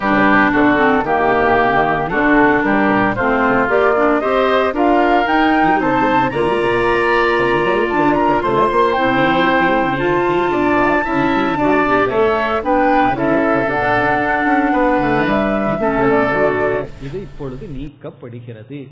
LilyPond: <<
  \new Staff \with { instrumentName = "flute" } { \time 4/4 \tempo 4 = 114 b'4 a'4 g'2 | a'4 ais'4 c''4 d''4 | dis''4 f''4 g''4 a''4 | ais''2. a''8 ais''8 |
c'''4 g''2 a''4~ | a''2. e''4 | g''4 e''4 fis''2~ | fis''4 e''4. d''4. | }
  \new Staff \with { instrumentName = "oboe" } { \time 4/4 g'4 fis'4 g'2 | fis'4 g'4 f'2 | c''4 ais'2 c''4 | d''2.~ d''8 ais'8 |
c''1 | d''4 e''4 d''4 cis''4 | b'4 a'2. | b'2 a'2 | }
  \new Staff \with { instrumentName = "clarinet" } { \time 4/4 d'4. c'8 ais2 | d'2 c'4 g'8 d'8 | g'4 f'4 dis'2 | f'1~ |
f'4 e'2 f'4~ | f'4 e'4 fis'8 g'8 a'4 | d'4 e'4 d'2~ | d'2 cis'4 fis'4 | }
  \new Staff \with { instrumentName = "bassoon" } { \time 4/4 g4 d4 dis2 | d4 g4 a4 ais4 | c'4 d'4 dis'4 c'4 | ais2. d'4 |
a8 ais8 c'2 f'4 | d'4 cis'4 d'4 a4 | b4 cis'4 d'4. cis'8 | b8 a8 g4 a4 d4 | }
>>